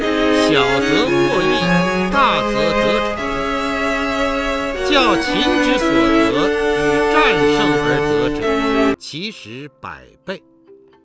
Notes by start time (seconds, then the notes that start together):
0.00 C4 D#4 G#4 D#5
0.54 C#4 F5
0.80 D#4 F#5
1.05 C#3 F4 C#5 G#5
1.31 D#3 F#4
1.60 F3 G#4
1.84 F#3
2.10 G#3 C5 D#5
3.16 C#4 C#5 E5
4.73 A#3 F#4 F#5
4.99 E4
5.24 B3 D4 B4
5.79 C#4 E4 E5
6.06 A4
6.33 D4 F#5
7.36 D3
8.41 A3 C#4 E5
8.70 G4